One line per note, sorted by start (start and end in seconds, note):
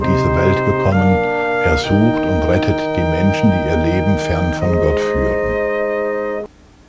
0.00 0.89 C3
0.00 0.92 D#4
0.00 0.92 G4
0.00 0.91 C5
0.89 1.82 A#3
0.89 1.81 D4
0.89 4.59 A#4
0.89 1.83 F5
1.81 4.62 D#3
1.81 6.43 D#4
1.81 4.60 G5
4.59 6.46 G#3
4.59 6.43 C5
4.59 6.45 D#5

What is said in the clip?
diese Welt gekommen. Er sucht und rettet die Menschen, die ihr Leben fern von Gott führen.